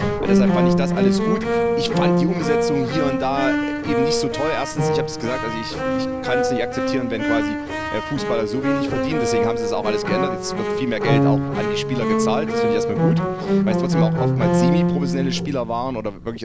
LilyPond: \new Staff \with { instrumentName = "double bass" } { \time 4/4 \tempo 4 = 125 gis8 g8 f4 g8 a8 ais4 | f4 ais4 c'4 d'4 | ais4 dis'4 dis4 dis'4 | c'4 b4 c'4 d'4 |
dis'4 gis4 cis'8 c'8 ais4~ | ais8 gis8 fis4 gis4 cis4 | gis4 a4 ais4 e8 fis8 | g8 f8 e8 c8 f2 | }